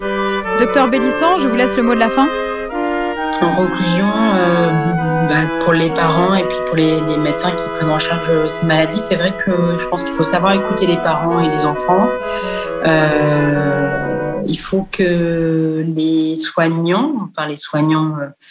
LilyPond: <<
  \new Staff \with { instrumentName = "flute" } { \time 4/4 \tempo 4 = 133 d''1 | dis''2 f''4 g''4 | gis''2 fis''2 | gis''4 fis''8 e''8 dis''4 e''4~ |
e''1~ | e''4 dis''4 cis''4 dis''4 | e''4 fis''4 dis''4 e''8 dis''8 | cis''4 b'8 gis'8 ais'4 b'4 | }
  \new Staff \with { instrumentName = "oboe" } { \time 4/4 b'4 a'8 b'8 c''4 b'4 | c''2 ais'2 | c''4 cis''2 b'4~ | b'4 cis''4 b'2~ |
b'1~ | b'2 gis'8 ais'8 b'4~ | b'4 cis''4 b'2~ | b'8 ais'8 b'4 fis'2 | }
  \new Staff \with { instrumentName = "clarinet" } { \time 4/4 g'4 a'4 g'8 fis'8 g'4~ | g'4 gis'4 f'4 dis'4~ | dis'4 e'2 dis'4 | e'4 cis'4 fis'4 gis'4~ |
gis'1~ | gis'4 fis'4 e'4 fis'4 | b4 fis'2 gis'4~ | gis'8 fis'16 e'16 fis'8 e'16 dis'16 cis'4 dis'4 | }
  \new Staff \with { instrumentName = "bassoon" } { \time 4/4 g4 fis4 d4 g4 | c'2 d'4 dis'4 | c'4 cis'4 a4 b4 | e4 ais4 b4 e4~ |
e1~ | e4 b4 cis'4 b8 a8 | gis4 ais4 b4 gis8 fis8 | e8 cis8 dis8 e8 fis4 b,4 | }
>>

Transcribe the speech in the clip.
Docteur Bélissant, je vous laisse le mot de la fin. En conclusion, euh, bah, pour les parents et puis pour les, médecins qui prennent en charge ces maladies, c'est vrai que je pense qu'il faut savoir écouter les parents et les enfants. Euh, il faut que les soignants, enfin les soignants,